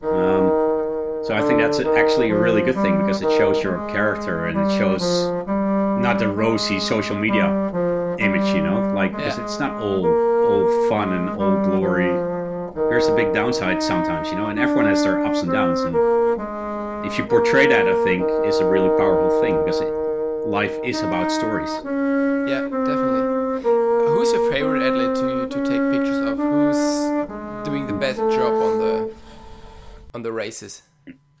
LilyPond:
\new Staff \with { instrumentName = "bassoon" } { \time 4/4 \tempo 4 = 66 dis4. d8 dis8 f8 g8 dis8 | gis4 g8 f8 g4 gis4 | g8 f8 g4 gis4 ais4 | gis8 g8 f4 dis4 dis'4 |
d'4 c'8 ais8 gis4 ais4 | dis2. dis'4 | cis'4 c'4 ais4 c'4 | cis'4 d'4 gis4 a4 | }